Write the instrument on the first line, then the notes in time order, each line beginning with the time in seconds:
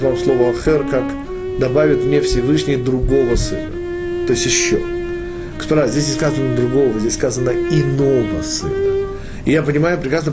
viola
0.00 F4
0.64 C#4
1.25 F#4
3.08 F4
3.38 D#4
3.72 F4
5.52 D#4
7.36 F4
7.98 D#4
8.60 G4